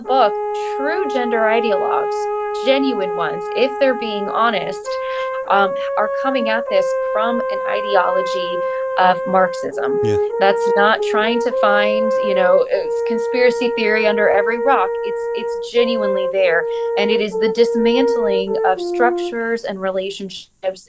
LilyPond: \new Staff \with { instrumentName = "horn" } { \time 4/4 \tempo 4 = 99 gis'1~ | gis'1 | c''4 cis''2 c''4~ | c''1 |
gis'4 ais'4 gis'8 ais'8 c''4~ | c''4 ais'2.~ | ais'2 c''4 ais'4~ | ais'8 a'8 ais'4. a'8 f'4 | }